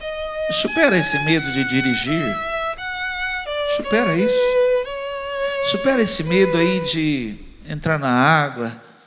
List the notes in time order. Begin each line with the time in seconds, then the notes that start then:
0.00 D#5
0.67 G#5
1.35 F#5
2.06 E5
2.77 F#5
3.46 D5
3.83 C#5
4.17 B4
4.84 C#5
6.25 B4